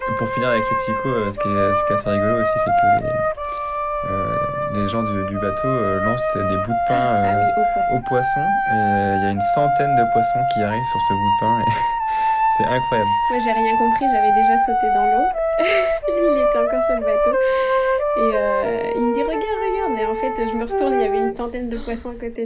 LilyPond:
\new Staff \with { instrumentName = "flute" } { \time 4/4 \tempo 4 = 90 c''2 d''4 dis''4 | f''8 dis''8 d''2. | dis''2 f''2 | g''2 f''2 |
ais''2 a''4 ais''4 | a''4 g''4 fis''4 e''4 | d''4 e''8 d''8 c''4 d''8 c''8 | ais'4 a'2 g'4 | }